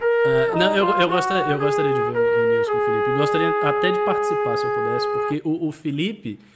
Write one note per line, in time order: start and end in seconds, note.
0.00 0.52 A#4
0.52 0.79 D#4
0.80 1.07 F4
1.08 1.59 F#4
1.59 2.13 G#4
2.14 2.67 A#4
2.67 5.35 G#4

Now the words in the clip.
Uh, não, eu, eu, gostaria, eu gostaria de ver um, um, news com o Felipe. Gostaria até de participar, se eu pudesse, porque o, o Felipe,